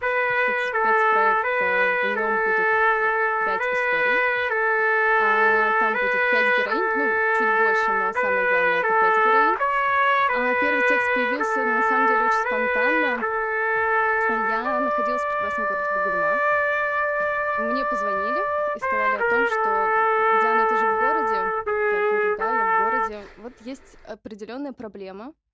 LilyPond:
\new Staff \with { instrumentName = "trumpet" } { \time 4/4 \tempo 4 = 83 b'4 a'4 b'4 a'4~ | a'4 b'4~ b'16 a'4.~ a'16~ | a'16 b'4 a'2 b'8.~ | b'16 a'4 cis''4 b'4. a'16~ |
a'4~ a'16 b'4 a'4.~ a'16~ | a'16 d''2.~ d''8.~ | d''2 c''8 ais'8 a'4~ | a'2 gis'4 a'4 | }